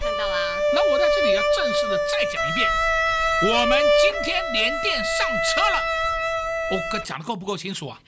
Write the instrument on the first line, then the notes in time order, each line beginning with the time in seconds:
violin
0.01 D5
2.36 E5
3.53 D5
4.13 E5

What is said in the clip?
看到了。那我在这里要正式的再讲一遍，我们今天连电上车了。我讲的够不够清楚啊？